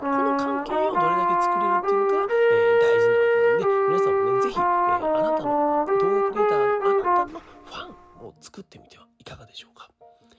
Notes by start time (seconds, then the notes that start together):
0.00 C#4
0.70 D#4
0.94 F4
1.83 G4
2.28 A#4
3.61 G4
4.55 F4
5.00 D#4
5.42 D4
5.87 G4
6.35 G#4
6.80 G4
7.04 F4